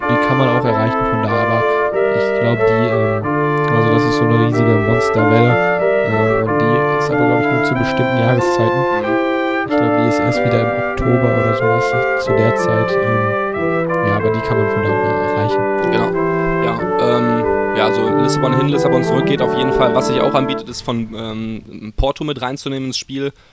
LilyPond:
<<
  \new Staff \with { instrumentName = "trumpet" } { \time 4/4 \tempo 4 = 93 d''4 a'4 d''4 e''4~ | e''4 d''2 e''4 | f''4 e''4 d''4 f''4 | g''4 a''4 g''4 f''4~ |
f''4 e''4 f''4 e''8 d''8~ | d''4 e''8 d''8 c''2 | b'4 c''4 a'4 b'4 | a'4 g'4 fis'4 e'4 | }
  \new Staff \with { instrumentName = "horn" } { \time 4/4 a'2 d''2 | cis''4 a'2 ais'8 a'8~ | a'8 d''4 cis''8 a'2 | c''2. d''4~ |
d''4 c''2.~ | c''4 b'4 a'2 | g'2 a'4. g'8~ | g'8 fis'8 e'4 d'2 | }
  \new Staff \with { instrumentName = "trombone" } { \time 4/4 f'4 e'4 f'4 ais'4 | a'8 g'8 f'2 g'4 | f'8 a'8 ais'8 a'16 g'16 f'4 d'8 e'8~ | e'4 f'4 g'4 a'4 |
g'2 f'8 g'8 a'4 | g'4. f'8 e'4 d'4~ | d'4 e'4 d'2~ | d'8 c'8 b8 a16 g16 a2 | }
  \new Staff \with { instrumentName = "tuba" } { \time 4/4 d'4 c'4 ais8 a8 g4 | a4 d4 d'4. cis'8 | d'8 f8 g8 a8 d4 d'4 | c'4 f'4 e'4 d'4 |
b4 c'8 b8 a4 g8 f8 | g4 e4 a8 g8 fis4 | g8 f8 e4 fis4 g4 | d4 e4 fis8 g8 a4 | }
>>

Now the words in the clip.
Die kann man auch erreichen von da, aber ich glaube, die, ähm, also das ist so eine riesige Monsterwelle. Ähm, und die ist aber, glaube ich, nur zu bestimmten Jahreszeiten. Mhm. Ich glaube, die ist erst wieder im Oktober oder sowas äh, zu der Zeit. Ja, aber die kann man von da auch er erreichen. Genau. Ja, ähm, ja, also Lissabon hin, Lissabon zurück geht auf jeden Fall. Was sich auch anbietet, ist von ähm, Porto mit reinzunehmen ins Spiel